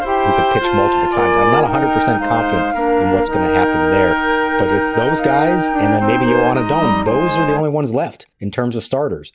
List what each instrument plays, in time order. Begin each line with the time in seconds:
0.00 bassoon E4, clarinet G4, oboe C5
0.06 flute G5
0.59 bassoon F4, clarinet F4, flute A5
1.11 bassoon A#3, oboe D5, flute G#5
1.63 bassoon D#4, clarinet D#4, oboe A#4, flute G5
2.19 bassoon G#3, oboe C5, flute F5
2.74 bassoon A#3, clarinet D4, oboe A#4
3.26 bassoon D#3, clarinet D#4, flute G5
4.91 bassoon D#4
5.18 flute F5
5.43 flute G5
5.73 bassoon D4
6.00 bassoon C4, oboe C5
6.24 bassoon A#3, flute G#5
6.52 bassoon G#3, oboe D#5, flute A#5
6.78 bassoon G3
7.05 bassoon G#3, oboe C5, flute G#5